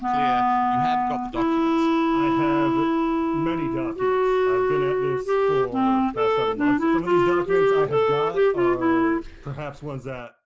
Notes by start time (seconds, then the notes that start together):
0.00 B3
1.32 E4
3.95 F#4
5.25 G4
5.69 C4
6.14 A4
6.56 D4
6.78 E4
7.03 F4
7.45 G4
7.88 A4
8.33 G4
8.54 F4
8.77 E4